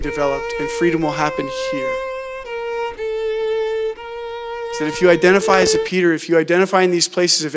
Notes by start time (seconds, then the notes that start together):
0.01 A#4
1.00 C5
2.45 A#4
2.97 A4
3.96 A#4
5.39 A4